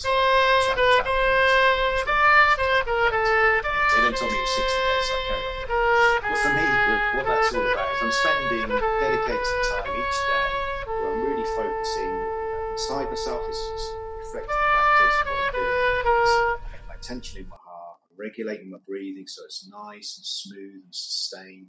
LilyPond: \new Staff \with { instrumentName = "oboe" } { \time 4/4 \tempo 4 = 116 c''4. b'8 c''2 | d''4 c''8 ais'8 a'4 d''4 | c''2. ais'4 | gis'2 a'8 b'8 cis''4~ |
cis''8. b'16 a'4 b'4 cis''4~ | cis''4 a'2.~ | a'1 | d''4. cis''8 b'4 ais'4 | }